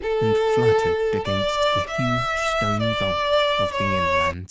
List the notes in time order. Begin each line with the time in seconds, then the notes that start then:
0.02 A4
1.25 D5
1.87 E5
2.79 D5
3.71 C#5